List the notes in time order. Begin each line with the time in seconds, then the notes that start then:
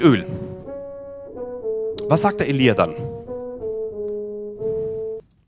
0.02 F#3
0.65 C#4
1.35 B3
1.61 A3
1.95 G#3
2.60 A#3
3.26 B3
3.59 A3
3.91 G#3
4.58 A3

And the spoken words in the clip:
Öl. Was sagt der Elia dann?